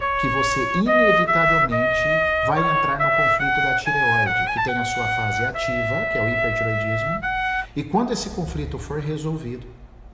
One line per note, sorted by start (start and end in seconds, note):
0.00 0.85 C#5
0.85 1.27 D#5
1.27 1.69 E5
1.70 2.54 D#5
2.54 2.97 C#5
2.98 3.39 E5
3.39 3.81 F#5
3.85 4.26 G#5
4.26 4.47 F#5
4.47 4.57 G#5
4.57 4.68 A5
4.68 5.53 F#5
5.54 7.21 E5
7.21 7.64 F#5